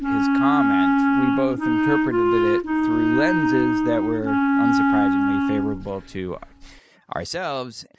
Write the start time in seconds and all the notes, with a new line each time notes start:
0.00 C#4
1.57 D#4
2.09 F4
2.63 D#4
4.21 C#4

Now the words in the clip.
his comment. We both interpreted it through lenses that were unsurprisingly favorable to ourselves.